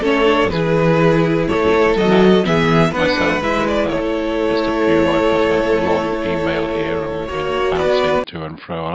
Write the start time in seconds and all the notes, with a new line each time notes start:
0.00 A3 C#4 A4 C#5
0.25 D4
0.49 E3 E4 G#4 B4
1.47 A3 A4 C#5
1.95 F#3 F#4 D#5
2.44 E3 B3 G#4 E5
2.91 B3 D4 B4 F#5
3.17 A3
3.41 G#3 E4 E5
3.67 D5
3.89 A3 A4 C#5
7.26 A#3 F#4 C#5
7.75 B3 B4 D5